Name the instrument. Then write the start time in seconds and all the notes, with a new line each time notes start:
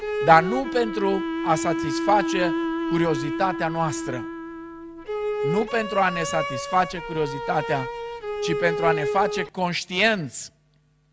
violin
0.00 G#4
0.34 F#4
0.63 E4
5.06 G#4
5.67 C#5
6.95 A#4
8.20 G#4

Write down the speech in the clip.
dar nu pentru a satisface curiozitatea noastră. Nu pentru a ne satisface curiozitatea, ci pentru a ne face conștienți